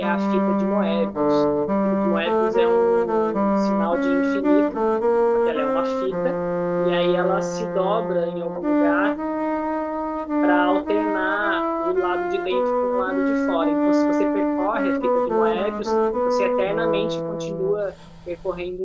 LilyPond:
\new Staff \with { instrumentName = "bassoon" } { \time 4/4 \tempo 4 = 108 g2 d4 g4 | a8 ais4 a8 g4 cis'4 | d'8 a8 ais4 c'4 f4~ | f2.~ f8 d'8~ |
d'8 dis'2 d'4 dis'8~ | dis'8 e'4 f'4 b4 cis'8~ | cis'8 d'2 cis'8 b8 a8 | gis8 a8 b4 e2 | }